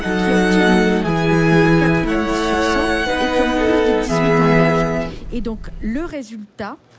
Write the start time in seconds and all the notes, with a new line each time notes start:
0.00 F#3 D#4 A4 F#5
1.03 E3 E4 G#4 G#5
2.04 A3 C#5 F#5
3.06 B3 D#4 B4
3.59 A4
4.07 E3 B3 G#4 E5